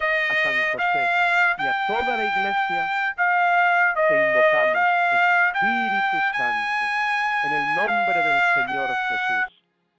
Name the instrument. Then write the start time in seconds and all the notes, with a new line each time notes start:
trumpet
0.00 D#5
0.78 F5
1.58 G5
3.17 F5
3.95 D#5
4.74 F5
5.53 G5
6.33 G#5
7.87 F5
8.67 F#5